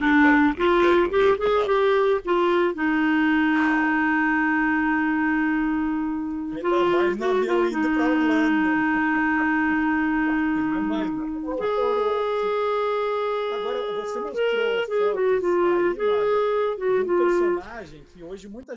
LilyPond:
\new Staff \with { instrumentName = "clarinet" } { \time 4/4 \tempo 4 = 109 d'4 f'4 g'8 gis'8 g'4 | f'4 dis'2.~ | dis'1 | f'4 fis'8 f'8 dis'2~ |
dis'1~ | dis'4 gis'2.~ | gis'2 ais'4 gis'8 fis'8 | f'4 gis'4. fis'8 f'4 | }